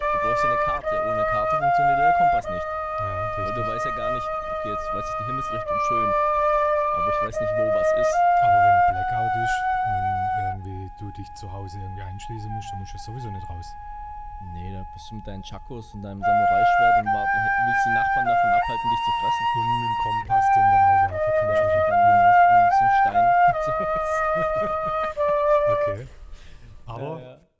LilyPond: \new Staff \with { instrumentName = "flute" } { \time 4/4 \tempo 4 = 74 d''4 dis''4 f''4 dis''4~ | dis''2. d''4~ | d''4 dis''4 f''4 fis''4~ | fis''4 gis''2.~ |
gis''1 | f''4 g''4. f''8 ais''4~ | ais''4 g''4 dis''4 f''4 | g''8 f''8 dis''2 d''4 | }